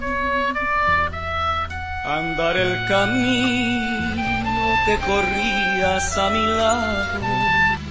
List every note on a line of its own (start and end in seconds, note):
0.00 0.54 C#5
0.54 1.09 D5
1.12 1.67 E5
1.69 4.16 F#5
4.16 4.44 G5
4.44 4.99 A5
4.99 6.10 G5
6.10 6.62 E5
6.62 7.18 F5
7.22 7.77 A5